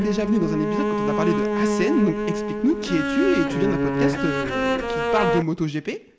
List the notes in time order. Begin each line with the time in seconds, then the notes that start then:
0.00 G#3
2.86 C#4
3.50 C#3
4.15 C#4
4.49 C4
4.79 A#3